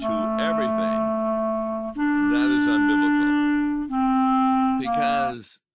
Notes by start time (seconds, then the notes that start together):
0.00 A3
1.95 D4
3.88 C4
4.83 A#3